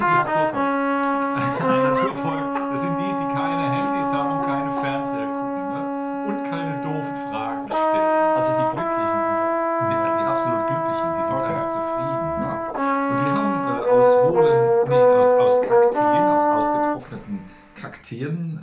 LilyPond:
\new Staff \with { instrumentName = "trombone" } { \time 4/4 \tempo 4 = 113 f'8 dis'8 cis'2 c'4 | cis'1~ | cis'1~ | cis'2~ cis'8 dis'4.~ |
dis'8 e'2.~ e'8~ | e'1 | cis'2 b4 ais4 | b4. ais8 d'2 | }